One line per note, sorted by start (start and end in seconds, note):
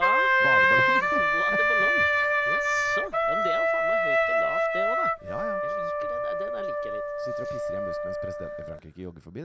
0.01 1.01 C5
1.01 3.08 D5
3.13 5.17 E5
5.17 8.79 D5